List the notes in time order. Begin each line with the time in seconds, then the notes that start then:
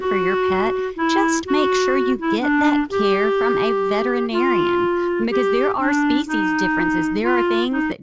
0.00 F#4
0.95 E4
1.44 F#4
2.18 E4
2.39 D4
2.89 G4
4.31 F4
5.28 G4
5.77 D4
6.25 D#4
7.20 F4
7.69 D#4